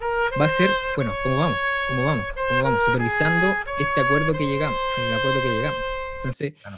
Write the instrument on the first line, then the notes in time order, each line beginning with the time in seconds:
oboe
0.00 A#4
0.31 C5
0.99 C#5
2.36 C5
2.63 A#4
2.98 G#4
3.66 C#5
4.32 C5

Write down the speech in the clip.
va a ser, bueno, ¿cómo vamos? ¿Cómo vamos? ¿Cómo vamos? Supervisando este acuerdo que llegamos, al acuerdo que llegamos. Entonces,